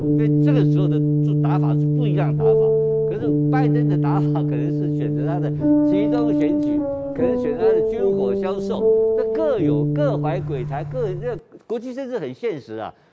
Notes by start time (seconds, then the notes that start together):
0.00 D3
2.37 A3
3.19 D3
5.60 D4
6.77 C#4
7.19 B3
7.58 A3
7.97 G3
8.78 A3
9.57 D3